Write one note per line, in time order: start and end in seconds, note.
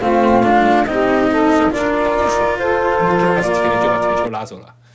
0.00 0.84 A3
0.00 0.43 C4
0.00 0.86 F4
0.00 0.85 F5
0.43 0.86 D4
0.84 1.70 C4
0.84 1.70 D#4
0.84 1.29 G4
0.84 1.71 D#5
1.29 1.72 A4
1.70 2.16 D4
1.70 4.27 F4
1.70 2.58 A#4
1.70 2.57 D5
2.16 2.58 D#4
2.58 3.00 F4
2.58 3.42 A4
2.58 3.41 C5
3.00 3.43 F3
3.41 4.27 A#3
3.41 4.27 A#4
3.41 4.26 D5